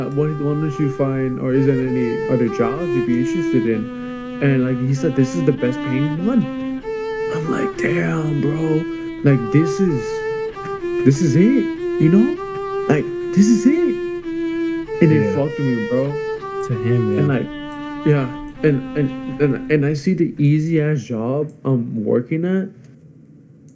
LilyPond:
\new Staff \with { instrumentName = "viola" } { \time 4/4 \tempo 4 = 97 g'2~ g'8 a'16 ais'16 a'4 | g'8 f'8 e'4 b2 | c'4 d'4 c'4 a'4 | g'8 f'8 e'2 g'4 |
a'4 g'8 f'8 e'4 f'4 | g'4 f'2 e'4 | a'4 ais'4 a'8 g'8 fis'4 | d'2 c'2 | }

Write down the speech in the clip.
Why, why don't you find, or is there any other jobs you'd be interested in? And like he said, this is the best paying one. I'm like, damn, bro. Like this is, this is it. You know, like this is it. And it fucked with me, bro. To him, yeah. And like, yeah, and and and and I see the easy ass job I'm working at,